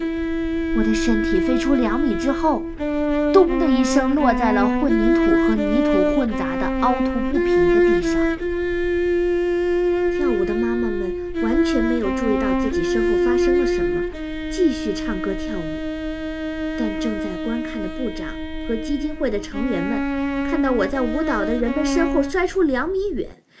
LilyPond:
\new Staff \with { instrumentName = "viola" } { \time 4/4 \tempo 4 = 86 e'1 | d'4 c'4 b4 e'4 | d'4 c'4. f'4 e'8 | f'1~ |
f'16 e'4 c'4 f'4.~ f'16~ | f'16 dis'2.~ dis'8.~ | dis'1 | cis'2 dis'4 cis'4 | }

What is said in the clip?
我的身体飞出两米之后，咚的一声落在了混凝土和泥土混杂的凹凸不平的地上。跳舞的妈妈们完全没有注意到自己身后发生了什么。继续唱歌跳舞，但正在观看的部长和基金会的成员们看到我在舞蹈的人们身后摔出两米远，